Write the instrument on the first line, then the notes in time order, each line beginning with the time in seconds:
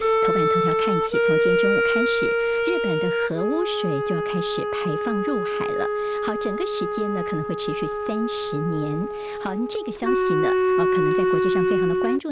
clarinet
0.00 A4
1.11 A#4
3.30 G#4
10.03 F#4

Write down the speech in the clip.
头版头条看起，从今天中午开始，日本的核污水就要开始排放入海了。好，整个时间呢可能会持续三十年。好，这个消息呢，呃，可能在国际上非常的关注。